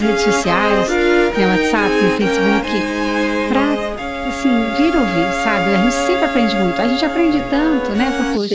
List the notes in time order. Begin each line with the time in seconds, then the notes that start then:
0.00 C#4 G#4 F5
0.43 C4 G#4 C5 D#5
0.86 D4 F4 A#4 F5
1.33 D#4 G5
1.75 G#4 G#5
1.81 C4
2.19 A#3 C#4 A#4 G5
2.61 G#3 D#4 C5 G#5
3.53 G#4 D#5
3.97 C#4 C#5 F5
7.51 B3
7.93 A#3 C#4 F#5